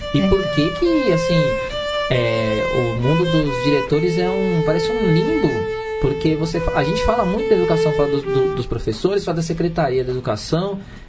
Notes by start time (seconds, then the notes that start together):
0.00 D5
0.84 C5
1.69 D5
2.12 C5
3.02 B4
3.23 C5
3.45 B4
3.92 A4
6.53 B4
7.36 A4
8.23 G4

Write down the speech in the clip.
E então. por que que, assim, é, o mundo dos diretores é um parece um limbo porque você a gente fala muito da educação fala do, do, dos professores fala da secretaria da educação